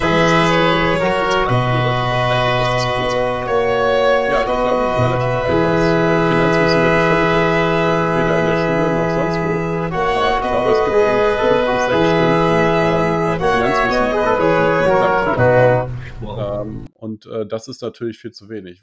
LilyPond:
<<
  \new Staff \with { instrumentName = "violin" } { \time 4/4 \tempo 4 = 121 e''4 cis''2 dis''4~ | dis''2. cis''4~ | cis''4 dis''4. e''4.~ | e''1~ |
e''1 | fis''4 dis''2. | e''2. fis''8 e''8 | dis''4 cis''2 b'4 | }
  \new Staff \with { instrumentName = "oboe" } { \time 4/4 b'2 ais'4 b'4~ | b'2. cis''4~ | cis''4 b'2.~ | b'1~ |
b'1 | cis''4 b'2.~ | b'2. cis''4~ | cis''8 b'4. ais'4 fis'4 | }
  \new Staff \with { instrumentName = "trombone" } { \time 4/4 gis'2 fis'2~ | fis'1~ | fis'2. gis'4~ | gis'1~ |
gis'1 | fis'2 gis'4 a'8 fis'8 | gis'2. fis'4~ | fis'8 gis'16 a'16 gis'4 fis'8. e'16 dis'4 | }
  \new Staff \with { instrumentName = "tuba" } { \time 4/4 e2 fis4 b,4~ | b,2 b4 ais4~ | ais4 b4 b,4 e4~ | e1~ |
e1 | ais4 b8 a8 gis4 b4 | e2. ais4 | b4 e4 fis4 b,4 | }
>>